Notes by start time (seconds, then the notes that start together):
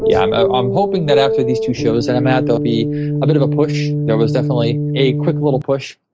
0.00 A3
0.35 G3
1.05 A3
1.78 D3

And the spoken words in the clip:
Yeah, I'm, I'm hoping that after these two shows that I'm at, there'll be a bit of a push. There was definitely a quick little push